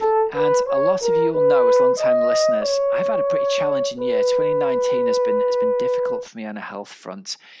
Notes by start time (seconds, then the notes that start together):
0.00 A4
0.34 B4
0.66 C#5
1.01 A#4
1.32 B4
1.97 D#5
2.61 C#5
3.97 B4